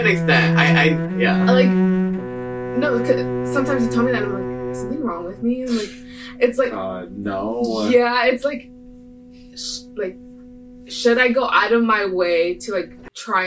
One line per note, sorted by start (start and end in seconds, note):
0.00 1.08 E3
1.08 2.17 F#3
2.17 5.41 B2
5.41 13.05 B3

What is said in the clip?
an extent. I I yeah. like no sometimes you tell me that and i'm like is something wrong with me and like it's like uh, no. yeah it's like sh- like should i go out of my way to like try